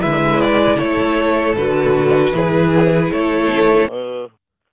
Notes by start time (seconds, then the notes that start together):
0.00 G#3 E4 B4 E5
0.40 D5
0.77 A3 A4 C#5
1.56 D3 F#4 B4
2.31 E3 E4 G#4
3.12 A3 A4 C#5